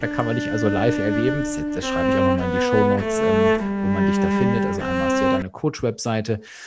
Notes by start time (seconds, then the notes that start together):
0.01 D4
1.82 C4
2.39 B3
3.00 A3
3.59 G3
4.80 C4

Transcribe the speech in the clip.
Da kann man dich also live erleben. Das, das schreibe ich auch nochmal in die Show Notes, ähm, wo man dich da findet. Also einmal hast du ja deine Coach-Webseite